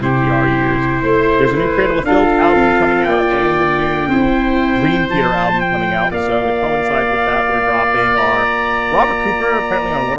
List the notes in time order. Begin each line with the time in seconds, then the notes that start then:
0.00 C3 E4 G4 C5
1.02 A3 C5
1.55 B4
2.03 D4 F4 A4 F5
2.54 C4
3.03 A#3 D5 G5
4.07 C4 E4 C5
5.08 F3 F4 A5
5.60 G5
6.10 A#3 D5 F5
8.16 A#5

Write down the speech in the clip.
BTR years. There's a new Cradle of Filth album coming out and a new Dream Theater album coming out. So to coincide with that, we're dropping our Robert Cooper, apparently on one